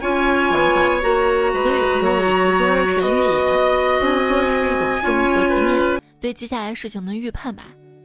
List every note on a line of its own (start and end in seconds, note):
0.00 0.52 C#4
0.00 1.01 F4
0.00 1.51 C#5
0.00 1.00 G#5
0.52 1.02 B3
1.01 1.52 A#3
1.01 5.01 F#4
1.01 3.01 A#5
1.53 2.00 G#3
1.53 2.03 B4
2.00 3.00 F#3
2.00 3.02 C#5
3.01 3.99 B3
3.01 4.01 D#5
3.01 5.02 D#5
3.99 4.99 C4
3.99 5.99 G#5
5.01 5.99 C#4
5.01 5.99 F4
5.01 5.49 C#5
5.49 5.99 B4